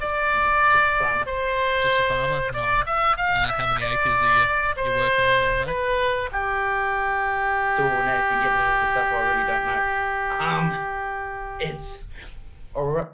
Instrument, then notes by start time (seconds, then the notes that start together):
oboe
0.00 D5
1.25 C5
2.53 D5
2.86 E5
3.17 F5
3.48 E5
3.80 D5
4.76 C5
5.66 B4
6.32 G4